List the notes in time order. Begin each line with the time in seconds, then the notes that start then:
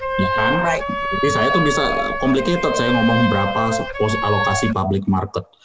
0.00 C5
0.79 C#5
2.36 C5
3.93 C#5